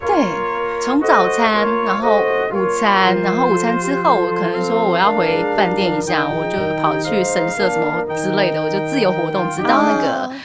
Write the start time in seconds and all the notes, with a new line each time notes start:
0.00 A#3 F4 A#4 C#5
1.00 A3 F#4 C5 D#5
1.51 A#3 F4 A#4 C#5
1.99 A3 F#4 C5 D#5
2.49 A#3 F4 A#4 C#5
3.04 F3 C5
3.52 A4
3.79 G4
4.04 A4
4.52 C4 F5
5.03 A#3 D4 A#4
5.30 G#3
5.53 G3
5.79 F3
6.03 D#3 D#4 G5
6.30 F3 G#4
6.55 D#3 A#4
6.82 G4
7.04 G#3 C5 F5
7.57 A#3 D4 A#4
8.07 D#3 D#4 G5
9.34 F4
9.58 D#4 G4 D#5
9.81 G#4